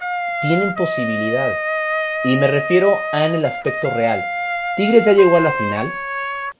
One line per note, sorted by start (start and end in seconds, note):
0.00 0.75 F5
0.75 3.43 D#5
3.43 3.63 F5
3.65 3.84 D#5
3.84 5.17 F5
5.17 5.74 C5
5.74 6.51 C#5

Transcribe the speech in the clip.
tienen posibilidad. Y me refiero a en el aspecto real. Tigres ya llegó a la final